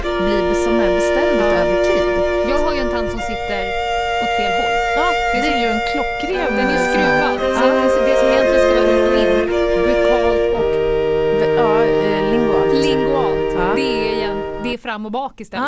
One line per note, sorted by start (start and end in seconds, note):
0.00 6.32 A#3
0.00 3.18 F4
0.00 3.19 A#4
0.00 3.16 D5
3.16 6.35 A#4
3.16 7.38 D5
3.16 6.32 F5
6.32 7.37 B3
6.32 8.43 G4
6.32 7.36 G5
7.36 7.89 C4
7.36 9.46 C5
7.36 9.47 D#5
7.89 8.42 A#3
8.42 9.48 A3
8.42 10.54 F4
9.46 10.55 A#3
9.46 14.72 A#4
9.46 10.53 D5
10.53 14.73 D#3
10.53 14.73 G4
10.53 14.73 D#5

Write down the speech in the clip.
blir, som är beständigt Ja. över tid. Jag har ju en tand som sitter åt fel håll. Ja, det Det är, är som- ju en klockren Den är skruvad. Så ja, det, det som egentligen ska vara ut och in, bukalt och ja, eh, lingualt. lingualt, Ja. det, är igen, det är fram och bak istället.